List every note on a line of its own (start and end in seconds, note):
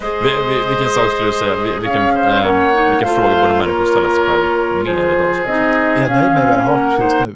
0.00 1.82 G#3
0.00 2.42 G#4
0.00 1.80 C5
0.00 1.81 D#5
1.82 2.42 C#4
1.82 2.12 C#5
1.82 2.44 F5
2.15 2.42 C5
2.42 3.03 A#3
2.42 2.72 C#4
2.42 3.03 C#5
2.42 3.02 F#5
2.73 3.03 D#4
3.02 3.64 A3
3.02 5.47 F4
3.02 3.63 C5
3.02 3.62 F5
3.63 4.85 A#3
3.63 4.85 A#4
3.63 4.84 C#5
4.85 5.45 F3
4.85 6.67 G#4
4.85 5.45 C5
5.45 6.05 C4
5.45 6.08 D#4
5.45 6.06 D#5
6.05 6.33 C#4
6.05 6.96 C#4
6.05 6.67 F5
6.33 6.63 C4
6.65 7.25 A#3
6.65 6.98 A#4
6.65 7.25 F#5
6.96 7.25 D#4
6.96 7.25 C5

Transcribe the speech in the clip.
Vi- vi- Vilken sak skulle du säga, vi- vilken, eh, vilka frågor borde människor ställa sig själv mer idag skulle du säga? Är jag nöjd med vad jag har just nu?